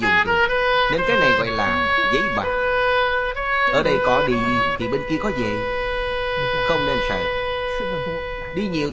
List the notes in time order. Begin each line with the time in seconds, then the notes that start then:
0.01 G#4
0.26 A#4
0.48 B4
0.97 C5
1.45 C#5
2.42 B4
3.35 C#5
3.83 B4
4.30 C#5
4.80 B4